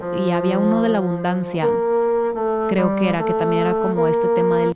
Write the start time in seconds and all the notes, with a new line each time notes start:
0.00 F3
1.60 A#3
2.34 A3
2.76 G3
3.17 A3
3.95 A#3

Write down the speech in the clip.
y, había uno de la abundancia, creo que era, que también era como este tema del